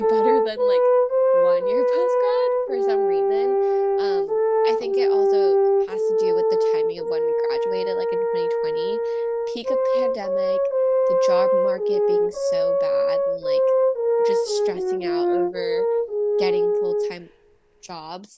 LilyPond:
\new Staff \with { instrumentName = "horn" } { \time 4/4 \tempo 4 = 112 a'4 b'4 c''4 b'4~ | b'4 g'2. | a'4 g'2 a'4~ | a'4 ais'2.~ |
ais'2 c''4 cis''4 | c''2 gis'4 cis''4~ | cis''4 c''4 ais'4 gis'8 fis'8 | f'4 ais'4 gis'2 | }